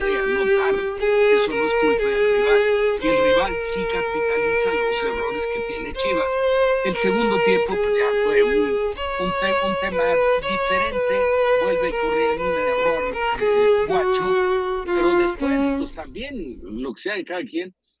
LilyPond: \new Staff \with { instrumentName = "violin" } { \time 4/4 \tempo 4 = 121 g'2 gis'4 ais'4 | gis'2 c''4 ais'4~ | ais'1 | c''2 ais'4. gis'8~ |
gis'2 cis''2 | b'4 cis''4 b'2 | ais'4 b'4. ais'8 gis'4 | fis'2 f'4 cis'4 | }